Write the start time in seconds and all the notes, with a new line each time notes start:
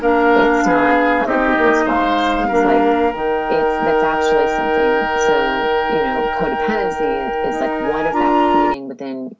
0.00 A#3 D4 A#4 F5
0.63 B3 G#4
1.24 C4 D#4 G4 D#5
1.57 A#3
1.85 G#3 C5 F5
2.48 A#3 D4 A#4
3.12 D#3 D#4 G5
7.51 D#4
7.82 G#5
8.12 D4 F4 A#5